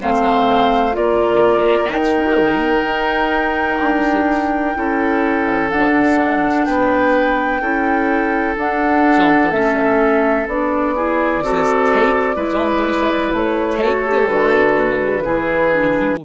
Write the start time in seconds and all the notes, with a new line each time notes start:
0.00 A3 C4 C5 F5
0.92 A#3 F4 A#4 D5
1.88 D#3 D#4 G5
2.84 D#4
3.79 D4
4.74 C#4 E4 A4
5.70 D4 F#5
6.64 B3 B4 G5
7.61 C#4 E4 A4
8.56 D4 F#5
9.50 A3 C#4 E5
10.47 B3 D4 D5
10.95 E4 G#4
11.41 C4 F#4 A4
12.35 G#3 E4 B4
13.32 A3 C#5
13.80 F#4 A4
14.05 G4
14.27 D3 F#4 B4
15.23 E3 E4 G#4
15.71 D4